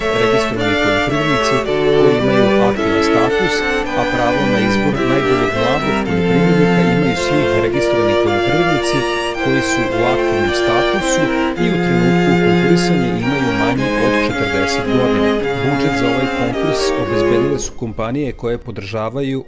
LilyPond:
<<
  \new Staff \with { instrumentName = "violin" } { \time 4/4 \tempo 4 = 109 e''4 f''4 e''4 d''4~ | d''4 e''4 fis''4 g''4~ | g''4 e''2 f''4~ | f''2 d''4 f''4 |
ais''4 g''4 f''8 g''4.~ | g''4 f''2. | g''4 gis''4 f''4 dis''4 | f''2 dis''8 cis''4. | }
  \new Staff \with { instrumentName = "violin" } { \time 4/4 cis''4 d''4 cis''4 a'4 | b'4 a'2 b'4~ | b'4 g'4 c''8 ais'8 a'4~ | a'4 c''4 ais'4 d''4~ |
d''4 c''2 d''4 | c''8 ais'8 gis'2. | ais'4 c''4 gis'2~ | gis'2 g'4 gis'4 | }
  \new Staff \with { instrumentName = "viola" } { \time 4/4 a'2~ a'8 g'8 fis'4 | g'4 e'4 d'2~ | d'4 e'8 d'8 c'2~ | c'4 f'2.~ |
f'4 e'4 f'2 | e'4 f'2. | cis'4 dis'4 cis'4 c'4 | cis'2~ cis'8 dis'8 f'4 | }
  \new Staff \with { instrumentName = "cello" } { \time 4/4 a4 d'4 a4 d4 | g4 cis'4 d'8 c'8 b4 | g4 c'8 ais8 a8 g8 f4~ | f4 a4 ais2~ |
ais2 a4 ais4 | c'4 f2. | ais4 gis4 cis'4 gis4 | cis4 cis'8 c'8 ais4 gis4 | }
>>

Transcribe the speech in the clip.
registrovani poljoprivrednici koji imaju aktivan status, a pravo na izbor najboljeg mladog poljoprivrednika imaju svi registrovani poljoprivrednici koji su u aktivnom statusu i u trenutku konkurisanja imaju manje od 40 godina. Budžet za ovaj konkurs obezbedile su kompanije koje podržavaju